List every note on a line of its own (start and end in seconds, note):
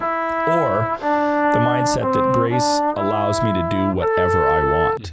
0.00 1.00 E4
1.00 2.00 D4
2.01 2.49 C4
2.49 2.96 D4
2.96 3.96 E4
4.01 4.97 A4